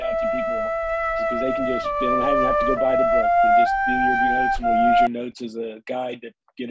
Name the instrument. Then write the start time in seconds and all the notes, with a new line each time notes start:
flute
0.00 E5
1.83 D5
2.76 E5
3.22 F5
3.65 G5
4.62 F5